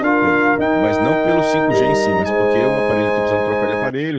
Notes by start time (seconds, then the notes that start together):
0.00 D4 F4 A#4 F5
0.58 D#4 G5
1.70 G3 A#5
2.24 G#3 C5 G#5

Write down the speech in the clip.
é, mas não pelo 5G em si, mas porque o aparelho estou precisando trocar de aparelho,